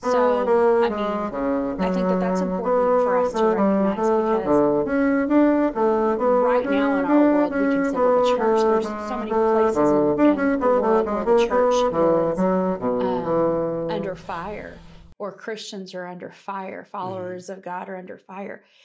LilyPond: \new Staff \with { instrumentName = "bassoon" } { \time 4/4 \tempo 4 = 136 b4 ais4 gis4 cis4 | fis2 b4. a8 | g4 a4 d4 cis'4 | d'4 a4 b4 cis'4 |
d'4 cis'4 b4 a4 | gis4 a4 d4 d'8 cis'8 | b8 a8 gis8 ais8 b4 e4 | fis4 b,4 e2 | }